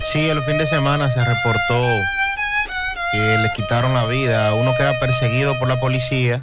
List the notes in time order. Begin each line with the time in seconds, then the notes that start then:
0.00 D#5
1.19 F5
1.81 G5
2.37 G#5
2.68 F#5
2.95 F5
3.58 D#5